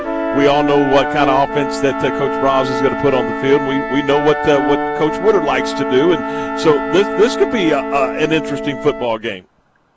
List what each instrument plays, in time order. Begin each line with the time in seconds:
0.00 bassoon C#4, clarinet E4, oboe A4, flute E5
0.51 clarinet D4, bassoon D4, flute F#5
0.99 bassoon D3
1.44 bassoon A3, clarinet C#4, flute E5
4.07 clarinet D4, bassoon D4, flute F#5
4.55 bassoon D3
5.04 bassoon A3, clarinet C#4, flute E5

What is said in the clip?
we all know what kind of offense that uh, Coach Briles is going to put on the field. We we know what uh, what Coach Woodard likes to do, and so this this could be a, an interesting football game.